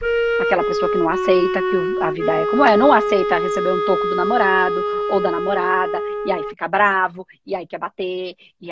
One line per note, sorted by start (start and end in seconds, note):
0.01 0.56 A#4
0.56 1.08 G#4
1.08 2.16 F#4
2.16 6.52 G#4